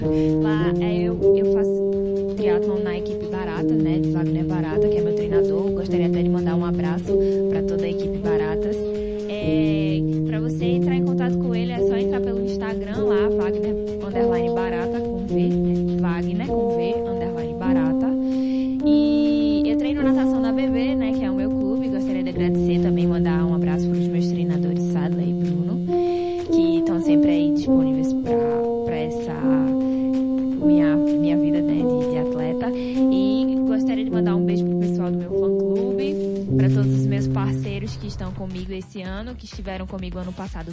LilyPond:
\new Staff \with { instrumentName = "tuba" } { \time 4/4 \tempo 4 = 51 dis8 f8 g4 gis4 dis4 | gis8 g8 f4 g4 gis4 | dis4 f4 g4 gis4 | ais4 f4 ais4 c'4 |
d'4 c'2 f4~ | f2 f'8 e'8 d'8 c'8 | ais4 c'4 d'4 b4 | c'4 f4 g4 c4 | }